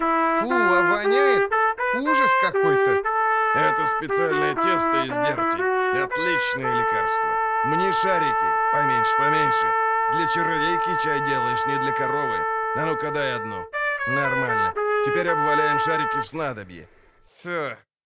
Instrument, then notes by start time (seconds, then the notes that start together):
trumpet
0.00 E4
0.50 F4
1.03 G4
1.50 A4
1.78 B4
2.06 C5
2.53 G4
3.04 A4
4.08 G4
4.30 F#4
4.56 E4
5.10 D4
5.36 E4
5.58 F#4
6.10 B4
6.62 A4
13.73 D5
13.98 C#5
14.23 B4
14.48 A4
14.76 G#4
15.27 A4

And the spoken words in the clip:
Фу, а воняет? Ужас какой-то!» «Это специальное тесто из дерти. Отличное лекарство. Мне шарики. Поменьше, поменьше. Для чародейки чай делаешь, не для коровы. А ну-ка дай одну. Нормально. Теперь обваляем шарики в снадобье. Фу.